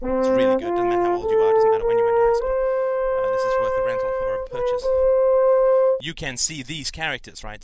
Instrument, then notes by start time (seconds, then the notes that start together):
horn
0.01 C4
0.61 F4
1.21 A4
1.81 A#4
2.40 C5
4.51 B4
4.82 C5